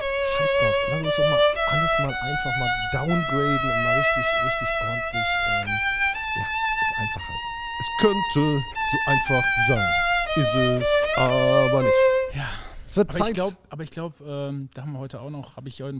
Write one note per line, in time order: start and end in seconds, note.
0.00 1.03 C#5
1.03 1.55 D5
1.55 2.06 E5
2.08 3.07 F#5
3.07 5.12 E5
5.12 5.64 F5
5.66 6.14 G5
6.14 7.17 A5
7.18 8.72 A#5
8.75 9.25 A5
9.25 9.75 G5
9.75 10.26 F5
10.26 10.77 D#5
10.80 11.04 D5
11.04 11.14 D#5
11.14 11.27 F5
11.29 11.79 D5
11.79 12.31 C5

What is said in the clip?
scheiß drauf. Lass uns doch mal alles mal einfach mal downgraden und mal richtig, richtig ordentlich, ähm, ja, es einfach halten. Es könnte so einfach sein. ist es aber nicht. Ja. Es wird Aber Zeit. ich glaube, aber ich glaube, ähm, da haben wir heute auch noch, habe ich heute